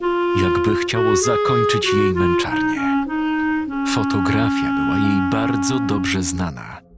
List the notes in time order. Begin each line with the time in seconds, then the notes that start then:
0.00 F4
0.91 F#4
1.22 G#4
1.83 F#4
2.13 F4
2.47 D#4
2.75 C#4
3.06 D#4
3.66 C#4